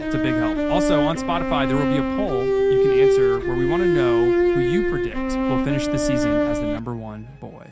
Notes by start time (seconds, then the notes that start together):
0.00 D#4
0.56 D4
1.13 C4
2.27 G4
3.42 F4
5.13 C4
5.68 D4